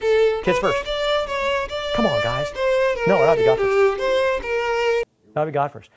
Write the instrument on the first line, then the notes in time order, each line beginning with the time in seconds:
violin
0.01 A4
0.44 B4
0.63 C#5
0.85 D5
1.26 C#5
1.68 D5
2.55 C5
2.95 A#4
3.37 A4
3.57 G4
3.98 C5
4.42 A#4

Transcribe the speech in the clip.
Kids 1st Come on, guys. No, it ought to be God first. It ought to be God first.